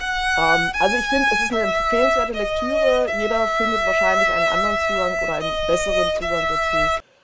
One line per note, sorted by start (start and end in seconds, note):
0.00 0.73 F#5
0.73 1.51 G#5
1.52 2.30 E5
2.33 3.07 D#5
3.07 5.40 E5
5.40 6.18 D#5
6.22 7.00 E5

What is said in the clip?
Ähm, also ich finde, es ist eine empfehlenswerte Lektüre. Jeder findet wahrscheinlich einen anderen Zugang oder einen besseren Zugang dazu.